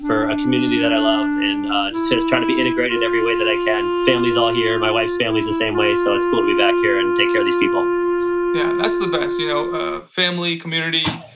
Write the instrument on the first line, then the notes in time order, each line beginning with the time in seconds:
clarinet
0.00 D4
1.90 E4
2.86 F4
5.25 E4
5.71 F4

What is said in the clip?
for a community that I love, and uh, just, just try to be integrated every way that I can. Family's all here. My wife's family's the same way, so it's cool to be back here and take care of these people. Yeah, that's the best. You know, uh, family, community